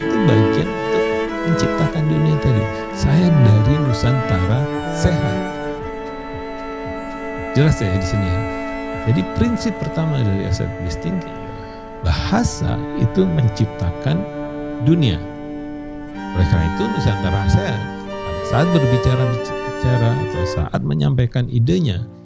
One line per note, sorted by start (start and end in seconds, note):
0.00 0.65 A2
0.00 0.61 C#4
0.00 0.63 E4
0.00 0.62 A4
0.61 1.30 A3
0.61 3.19 E4
0.61 1.28 A4
0.61 1.27 C#5
1.28 1.93 G#3
1.28 1.93 B4
1.28 1.90 E5
1.90 2.89 A3
1.90 16.14 A4
1.90 3.19 C#5
2.90 3.22 G3
3.19 3.54 F#3
3.19 4.16 D4
3.19 3.88 D5
3.54 3.87 D3
3.88 4.52 A3
3.88 4.51 E5
4.20 4.51 C#4
4.51 4.83 D3
4.51 5.80 D4
4.51 5.80 F#5
4.83 5.15 E3
5.15 5.48 F#3
5.48 5.79 D3
5.79 12.08 A3
5.79 12.11 C#4
5.79 12.11 E5
12.09 16.12 D3
12.09 18.08 D4
12.09 16.13 F#5
16.13 18.39 G3
16.13 18.06 A#4
16.13 18.07 G5
18.06 20.01 G4
18.06 20.32 D5
18.06 19.37 A#5
18.39 18.72 A3
18.74 19.04 A#3
19.04 19.36 C4
19.36 20.65 D4
19.36 20.67 A5
20.02 20.66 F#4
20.32 20.64 C5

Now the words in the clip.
Itu bagian untuk menciptakan dunia tadi. Saya dari Nusantara sehat. Jelas ya di sini ya. Jadi prinsip pertama dari asset based thinking adalah bahasa itu menciptakan dunia. Oleh karena itu Nusantara sehat pada saat berbicara bicara atau saat menyampaikan idenya